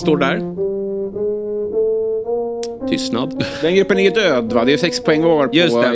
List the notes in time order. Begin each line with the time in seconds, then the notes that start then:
0.00 F3
0.56 G3
1.13 G#3
1.72 A3
2.23 A#3
2.80 C4
3.35 C#4
3.90 A#3
4.47 B3
5.03 A#3